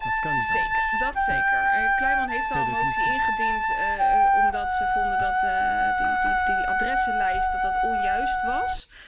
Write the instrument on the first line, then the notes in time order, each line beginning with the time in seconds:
flute
0.00 A5
1.14 G5
2.27 A5
3.97 G5
4.51 F#5